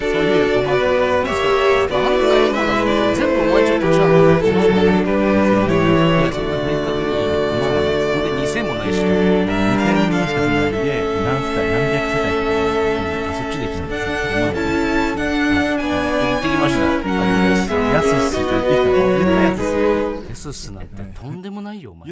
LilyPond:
<<
  \new Staff \with { instrumentName = "violin" } { \time 4/4 \tempo 4 = 95 d''2 e''4 d''4 | e''8 d''8 c''4 b'4 a'4 | b'4 cis''4 d''2~ | d''2. e''8 f''16 g''16 |
f''4 e''2.~ | e''2 fis''4 a''4 | fis''4 gis''2 fis''4 | e''4 dis''4 cis''4 b'4 | }
  \new Staff \with { instrumentName = "violin" } { \time 4/4 a'4 b'4 cis''4 b'4~ | b'4. a'8 g'4 a'4 | g'2 fis'2~ | fis'2 a'4 ais'4 |
a'1~ | a'1~ | a'4 d''4 cis''8 b'8 ais'4 | gis'4 fis'8 b'4 ais'8 gis'4 | }
  \new Staff \with { instrumentName = "viola" } { \time 4/4 fis'2 g'4 fis'4 | e'2.~ e'8 d'8~ | d'4 e'4 a2~ | a2 d'2~ |
d'4 cis'2.~ | cis'2 d'4 e'4 | d'2 e'4 cis'4 | b8 cis'8 dis'16 e'16 fis'4 e'8 dis'4 | }
  \new Staff \with { instrumentName = "cello" } { \time 4/4 d'4 b4 ais4 b8 a8 | gis4 a4 e4 fis4 | g4 e4 d2~ | d2 fis4 g4 |
d4 a2.~ | a2 d'4 cis'4 | d'4 b4 cis'4 fis4 | gis8 ais8 b4 fis4 gis4 | }
>>